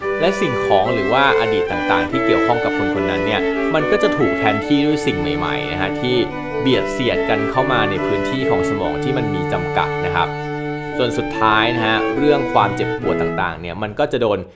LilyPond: <<
  \new Staff \with { instrumentName = "trumpet" } { \time 4/4 \tempo 4 = 143 d''2 e''4 fis''4 | g''4 e''4 fis''4 e''4~ | e''4 d''4 e''4 fis''4~ | fis''1 |
e''2 d''4 e''4~ | e''4 fis''2.~ | fis''2~ fis''8 g''8 a''4~ | a''8 g''8 fis''2 e''4 | }
  \new Staff \with { instrumentName = "violin" } { \time 4/4 b'2 c''2 | b'4 a'2 b'4 | a'8 g'8 fis'8 d'8 a'2~ | a'2. b'4~ |
b'4 a'8 g'8 fis'4 b'4 | a'1~ | a'1 | cis''4 b'4. a'8 gis'4 | }
  \new Staff \with { instrumentName = "viola" } { \time 4/4 g'2. a'4 | d'4 e'4 d'2 | cis'4 d'8 g'8 cis'4 d'4~ | d'1~ |
d'4 cis'4 d'2 | cis'4 d'2.~ | d'2. e'4~ | e'2 dis'4 b4 | }
  \new Staff \with { instrumentName = "tuba" } { \time 4/4 g2 c'4 a4 | b4 cis'4 d'4 g4 | a4 b4 a4 d'4 | d2 d'8 cis'8 b8 a8 |
g4 a4 d4 g4 | a4 d2.~ | d2 d'4 cis'4 | b8 a8 b4 b,4 e4 | }
>>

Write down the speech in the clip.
และสิ่งของหรือว่าอดีตต่างๆ ที่เกี่ยวข้องกับคนคนนั้นเนี่ยมันก็จะถูกแทนที่ด้วยสิ่งใหม่ๆนะฮะที่เบียดเสียดกันเข้ามาในพื้นที่ของสมองที่มันมีจำกัดนะครับส่วนสุดท้ายนะฮะเรื่องความเจ็บปวดต่างๆเนี่ยมันก็จะโดน